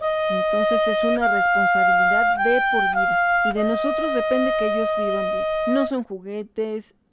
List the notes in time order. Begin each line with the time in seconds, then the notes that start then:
0.00 D#5
1.19 F5
2.36 G5
2.94 F5
3.55 D#5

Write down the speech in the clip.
Entonces es una responsabilidad de por vida. Y de nosotros depende que ellos vivan bien. No son juguetes,